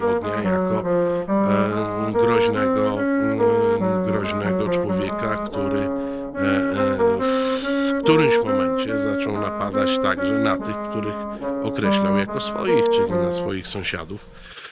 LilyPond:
\new Staff \with { instrumentName = "bassoon" } { \time 4/4 \tempo 4 = 142 ais8 gis8 fis4 f4 g4 | gis4 ais4 c'4 cis'4 | ais4 fis4 gis8 fis8 f8 fis8 | gis4 cis2 cis'4 |
c'8 ais8 c'4 cis'4 ais4 | c'4 cis'4 gis4 c'4 | cis'4 gis2 cis4 | g4 gis4 ais4 f4 | }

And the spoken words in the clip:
ognia jako E, groźnego, e, groźnego człowieka, który e, w którymś momencie zaczął napadać także na tych, których określał jako swoich, czyli na swoich sąsiadów,